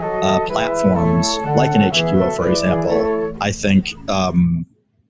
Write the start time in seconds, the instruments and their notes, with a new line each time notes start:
0.00 double bass F#3, horn F#4, flute A4 D#5
0.47 double bass G#3, horn E4, flute B4 E5
0.95 double bass A3, flute A4 C#5
1.44 double bass D3, horn D4, flute F#5
1.67 horn C#4
1.91 double bass E3, horn B3, flute G#4 E5
2.14 double bass F#3, flute A4
2.37 double bass G#3, horn E4, flute B4 D5
2.65 double bass E3, flute G#4
2.87 double bass A3, flute A4 C#5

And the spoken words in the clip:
uh, platforms like an HQO, for example, I think um,